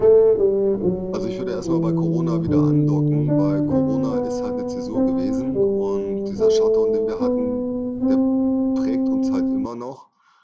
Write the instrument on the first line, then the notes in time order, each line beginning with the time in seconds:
tuba
0.00 A3
0.38 G3
0.83 F#3
1.64 E3
2.47 D3
3.27 D4
3.70 C4
4.10 B3
4.94 C4
5.53 G3
6.38 A3
7.19 B3
8.01 C4